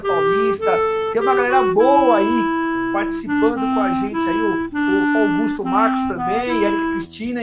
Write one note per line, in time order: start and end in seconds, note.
0.02 0.58 G4
0.58 1.17 A4
1.18 1.46 G4
1.46 1.76 F#4
1.76 3.23 E4
3.25 3.52 D4
3.52 4.10 C4
4.10 4.69 E4
4.71 5.59 D4
5.61 6.15 C4
6.15 6.44 B3
6.45 7.04 E4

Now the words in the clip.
Paulista. Tem uma galera boa aí participando com a gente aí, o, o Augusto Marcos também, e Erika Cristina.